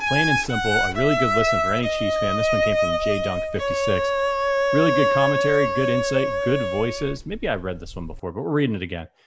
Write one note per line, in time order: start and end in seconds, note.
0.00 0.45 G#5
0.49 0.94 F#5
0.94 1.82 E5
1.82 3.58 D#5
3.58 7.16 C#5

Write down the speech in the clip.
Plain and simple, a really good listen for any Chiefs fan. This one came from J Dunk fifty six. Really good commentary, good insight, good voices. Maybe I read this one before, but we're reading it again.